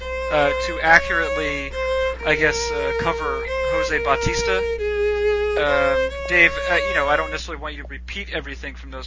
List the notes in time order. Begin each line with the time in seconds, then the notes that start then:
0.00 C5
0.84 C#5
1.71 C5
2.18 A#4
3.46 C5
3.91 A#4
4.78 G#4
5.66 C5
6.09 C#5